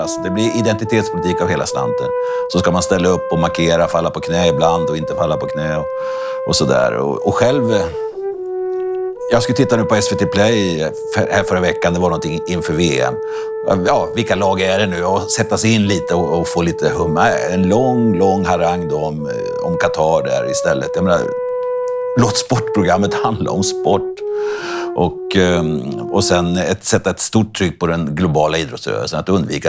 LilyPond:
\new Staff \with { instrumentName = "horn" } { \time 4/4 \tempo 4 = 72 e'4 a'4 b'4 c''4~ | c''4 b'4 c''2~ | c''8 b'4 a'16 g'16 fis'4 b'4~ | b'4 a'2.~ |
a'2. b'4 | a'2. b'4 | cis''4 b'2 a'8 gis'8 | fis'4 gis'8 f'8 fis'4 f'4 | }